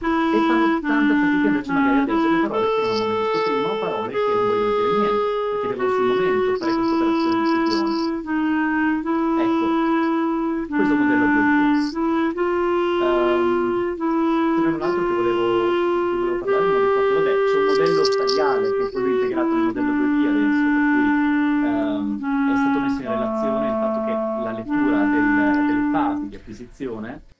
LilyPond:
\new Staff \with { instrumentName = "clarinet" } { \time 4/4 \tempo 4 = 73 e'4 d'4 cis'8 e'8 a'4~ | a'4 gis'2 fis'4 | e'2 dis'4 e'4~ | e'4 d'4. e'8 f'4~ |
f'4 e'4 f'2 | g'2. fis'8 e'8 | d'2. cis'4 | a2 d'2 | }